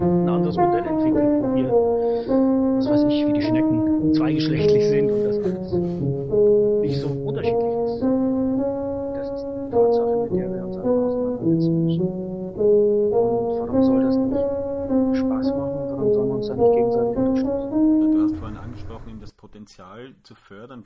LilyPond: \new Staff \with { instrumentName = "tuba" } { \time 4/4 \tempo 4 = 105 f4 f'8 dis'8 d'8 c'8 ais4 | c'4 d'4 dis'4 dis4 | gis4. fis8 f8 cis8 gis4 | cis4 ais4 c'4 cis'4~ |
cis'4 ais4 fis4 b4 | e4 fis4 gis4 ais4 | c'4 cis'4 c'4 cis'4 | gis4 ais4 c'8 cis'8 dis'4 | }